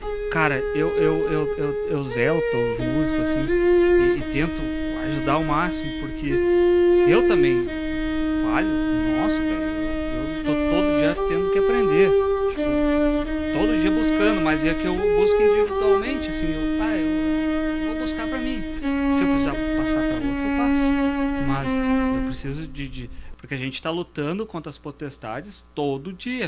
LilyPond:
\new Staff \with { instrumentName = "viola" } { \time 4/4 \tempo 4 = 86 gis'2. ais'4 | dis'4 f'4 dis'2~ | dis'4 f'2 dis'4~ | dis'2. d'4 |
g'2 d'4 dis'4~ | dis'4. gis'4 g'8 dis'4~ | dis'2. cis'4 | dis'4 cis'2 c'4 | }